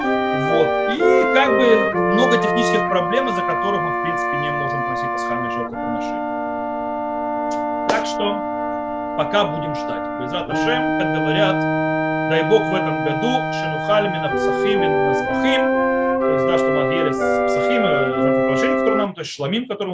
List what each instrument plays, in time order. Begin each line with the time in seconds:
0.00 tuba C4, trombone G4, horn D#5, trumpet G5
0.48 tuba A#3, horn D5
0.98 tuba A3, trombone C4, horn C5, trumpet F5
1.44 tuba G3, horn A#4, trumpet D#5
1.91 tuba F3, trombone F4, horn A4, trumpet D5
2.40 trumpet D#5
2.86 tuba A#3, horn A#4, trumpet D5
5.71 trombone D4, trumpet F5
10.48 tuba D#3, trombone D#4, trumpet G5
14.29 tuba B3, trombone G4, horn G4
14.76 trombone D4
15.23 tuba C4, trombone E4, horn C5
15.73 trombone F4
16.20 trombone G4, trumpet E5
17.16 tuba B3, horn D5, trumpet F5
18.11 tuba C4, horn C5, trumpet E5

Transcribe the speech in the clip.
Вот. И как бы много технических проблем, из-за которых мы, в принципе, не можем приносить пасхальное жертвоприношение. Так что пока будем ждать. Без Раташем, как говорят, дай Бог в этом году шенухальмина псахим назвахим, то есть, да, что мы с псахим, э, жертвоприношение, которое нам, то есть шламим, который